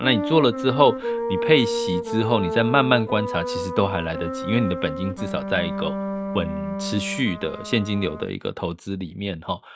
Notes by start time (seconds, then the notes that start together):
0.00 D4
0.49 C4
1.01 A#3
2.03 A3
3.05 B3
4.11 C4
5.16 G3
7.23 G#3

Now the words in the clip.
那你做了之后，你配息之后，你再慢慢观察，其实都还来得及，因为你的本金至少在一个稳持续的现金流的一个投资里面哈。